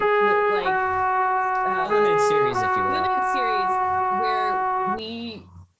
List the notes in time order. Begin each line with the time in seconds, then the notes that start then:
0.00 G#4
0.64 F#4
1.89 G#4
2.54 F#4